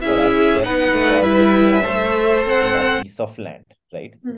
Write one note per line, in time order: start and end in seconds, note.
0.00 0.63 C#4
0.00 0.61 E4
0.00 0.64 G#4
0.00 0.61 E5
0.62 0.92 B3
0.62 1.23 D#4
0.62 1.83 B4
0.62 1.22 F#5
0.92 1.21 A3
1.21 1.82 G3
1.21 1.82 E4
1.21 2.43 E5
1.82 2.45 A3
1.82 3.03 A4
1.82 3.03 C5
2.45 3.03 C4
2.45 3.03 F#5